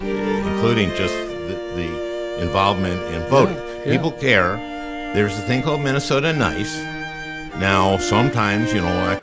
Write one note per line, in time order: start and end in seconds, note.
0.00 0.85 G3
0.00 0.41 D4
0.00 0.20 G4
0.00 0.43 A#4
0.20 0.42 A4
0.41 0.84 G4
0.41 0.85 A#4
0.41 1.28 D#5
0.86 1.28 A3
0.86 4.27 F4
0.86 1.29 C5
1.28 6.21 A#3
1.28 8.58 A#4
1.28 4.28 D5
4.27 6.20 D4
4.27 6.21 F5
6.20 7.50 D#3
6.20 7.48 D#4
6.20 7.50 G5
7.49 7.94 D#4
7.49 7.92 G4
7.49 7.69 F5
7.69 7.91 D#5
7.91 8.36 D4
7.91 8.35 F4
7.91 8.34 F5
8.34 8.77 D#4
8.34 8.78 D#4
8.34 9.19 G5
8.59 8.80 C5
8.78 9.19 B3
8.78 9.19 D4
8.78 9.19 D5